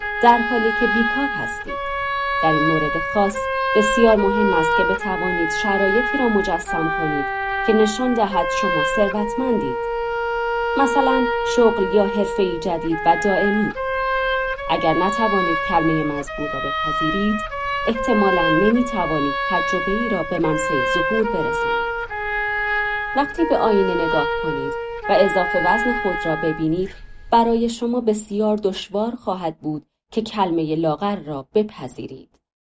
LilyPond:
\new Staff \with { instrumentName = "oboe" } { \time 4/4 \tempo 4 = 72 gis'2 cis''2 | c''4 ais'4 gis'2 | g'2 c''4 ais'4~ | ais'2.~ ais'8 gis'8~ |
gis'8 c''4 cis''2 dis''8~ | dis''4 cis''8 c''4 cis''4.~ | cis''8 c''4 ais'4 gis'4. | ais'2 gis'2 | }